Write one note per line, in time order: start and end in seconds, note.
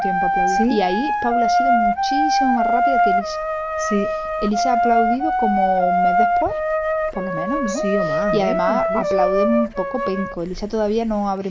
0.00 0.65 G5
0.67 1.29 G#5
1.29 1.94 F5
1.95 2.57 G5
2.57 3.20 F5
3.20 4.49 D#5
4.52 5.16 F5
5.18 5.79 F#5
5.79 6.43 F5
6.46 7.11 D#5
7.13 7.74 C#5
7.74 8.39 D#5
8.40 9.02 E5
9.02 9.67 D5
9.73 10.38 C#5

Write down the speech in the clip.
tiempo aplaudiendo. Sí. Y ahí Paula ha sido muchísimo más rápida que Elisa. Sí, Elisa ha aplaudido como un mes después, por lo menos, ¿no? sí o más. Y ¿eh? además Incluso. aplaude un poco penco. Elisa todavía no abre